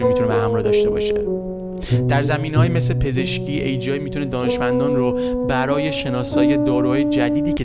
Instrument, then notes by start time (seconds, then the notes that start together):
tuba
0.00 B3
0.31 A#3
0.63 G#3
1.24 F#3
1.89 B2
2.20 C#3
2.54 B2
3.15 F#3
4.43 B3
5.68 C#4
6.31 D4